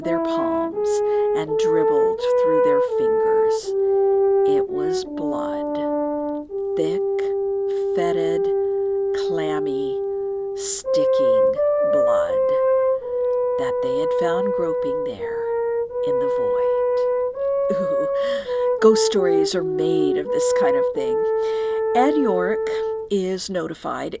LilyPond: \new Staff \with { instrumentName = "horn" } { \time 4/4 \tempo 4 = 83 e'4 gis'4 a'4 b'4 | a'4 g'4. fis'8 d'4~ | d'4 g'2.~ | g'2. c''4 |
d''4 c''4 b'2~ | b'4 ais'4 b'2 | cis''4. b'8 a'8 g'8 fis'4 | b'4 a'2. | }